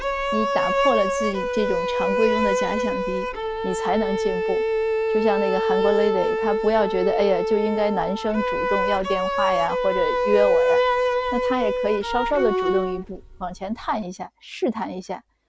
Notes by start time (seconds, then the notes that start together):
0.00 C#5
1.33 B4
3.35 A4
8.33 B4
9.04 C#5
9.69 B4
12.00 A#4
12.35 F#4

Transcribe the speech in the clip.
你打破了自己这种常规中的假想敌，你才能进步。就像那个韩国 lady，她不要觉得哎呀就应该男生主动要电话呀，或者约我呀，那她也可以稍稍的主动一步，往前探一下，试探一下。